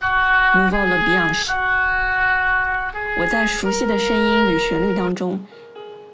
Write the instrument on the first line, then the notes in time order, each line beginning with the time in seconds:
oboe
0.01 F#4
0.72 G#4
1.47 F#4
2.93 G#4
3.64 A#4